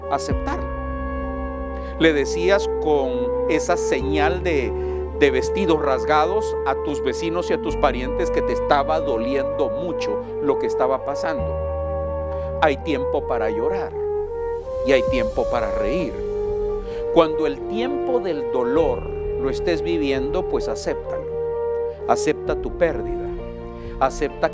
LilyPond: \new Staff \with { instrumentName = "horn" } { \time 4/4 \tempo 4 = 82 cis''2. a'4 | b'4 a'8 g'8 fis'4 a'4~ | a'2. b'4 | cis''4. b'8 a'4 cis''4~ |
cis''4. b'8 ais'4 gis'8 ais'8 | c''4 cis''4 gis'4 ais'4 | f'4 ais'4 gis'2~ | gis'8 ais'16 c''16 ais'4 gis'8 fis'8 f'4 | }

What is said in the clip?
aceptarlo. Le decías con esa señal de, de vestidos rasgados a tus vecinos y a tus parientes que te estaba doliendo mucho lo que estaba pasando hay tiempo para llorar y hay tiempo para reír. Cuando el tiempo del dolor lo estés viviendo, pues acéptalo. Acepta tu pérdida. Acepta